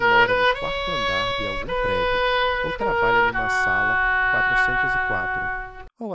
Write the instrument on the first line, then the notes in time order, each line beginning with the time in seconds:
oboe
0.00 A#4
0.27 B4
0.54 C#5
1.67 B4
2.79 A#4
3.33 F#4